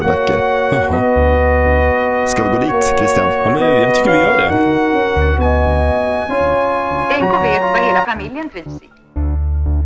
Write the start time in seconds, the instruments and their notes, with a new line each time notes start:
0.00 tuba A#3, trombone F#4, horn C#5, trumpet F#5
0.90 tuba B3, horn B4, trumpet D#5
2.66 tuba A#3, trumpet C#5, horn C#5
3.58 tuba B3, horn B4, trumpet D#5
4.04 tuba C#4, trumpet F5
4.47 tuba D#4, horn A#4, trumpet F#5
4.92 tuba C#4
5.37 tuba B3, horn D#5, trumpet G#5
6.28 tuba C#4, trombone F4, horn C#5
7.19 tuba F#3, trombone F#4, trumpet A#5
7.61 trombone F4